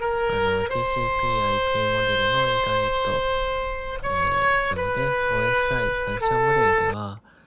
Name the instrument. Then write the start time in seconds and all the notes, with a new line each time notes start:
oboe
0.00 A#4
0.69 C5
4.02 C#5
4.76 B4
6.20 A4